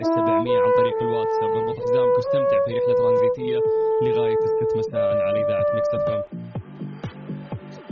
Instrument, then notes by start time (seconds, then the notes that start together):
horn
0.01 E4
0.45 B4
0.88 A4
1.79 B4
2.23 C#5
2.70 B4
3.37 A4
4.92 D5